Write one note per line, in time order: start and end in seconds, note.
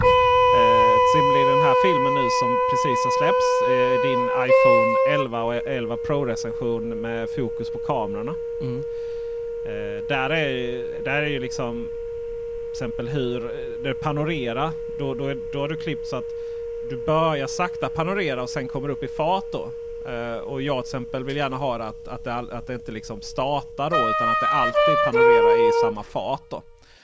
0.01 4.47 B4
4.47 5.27 C5
5.27 23.91 A#4
23.91 24.72 D#5
24.73 25.12 D5
25.12 25.93 A#4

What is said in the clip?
Eh, sen blir den här filmen nu som precis har släppts. Eh, din iPhone 11 och 11 Pro recension med fokus på kamerorna. Mm. Eh, där, är, där är ju liksom till exempel hur det panorerar. Då, då, då har du klippt så att du börjar sakta panorera och sen kommer upp i fart. då. Uh, och jag till exempel vill gärna ha att, att, det, att det inte liksom startar då utan att det alltid panorerar i samma fart. då.